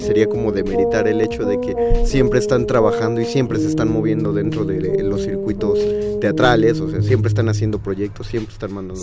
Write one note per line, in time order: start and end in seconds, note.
0.00 0.70 G#3
0.71 1.41 A#3
1.42 1.74 B3
1.74 2.09 A#3
2.10 2.78 G#3
2.78 3.48 A#3
3.49 4.86 D#3
4.86 5.56 G3
5.58 6.27 G#3
6.27 6.95 D#3
6.95 7.65 G#2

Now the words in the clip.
sería como demeritar el hecho de que siempre están trabajando y siempre se están moviendo dentro de los circuitos teatrales, o sea, siempre están haciendo proyectos, siempre están mandando.